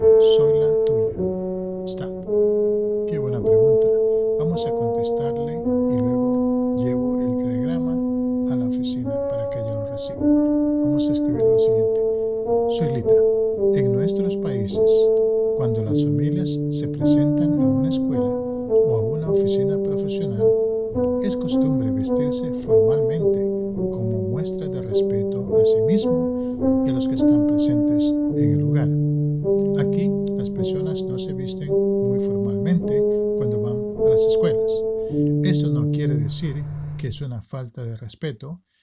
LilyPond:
\new Staff \with { instrumentName = "tuba" } { \time 4/4 \tempo 4 = 53 a4 fis4 gis4 a4 | ais4 b2. | cis'4 d'4 a4 ais8 a8 | g4 a4 d4 d'8 c'8 |
b8 a8 g4 a8 b8 c'8 b8 | a8 g8 fis4 g8 a8 b8 c'8 | d'4 d4 g4 fis4 | g4 gis4 a4 d4 | }